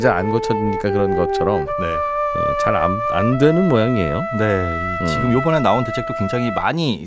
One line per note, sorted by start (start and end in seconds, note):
0.00 0.83 A4
0.84 1.66 G4
1.66 3.31 D5
3.31 6.64 E5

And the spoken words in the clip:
잘안 고쳐지니까 그런 것처럼 네. 어, 잘안 안 되는 모양이에요. 네, 이 음. 지금 요번에 나온 대책도 굉장히 많이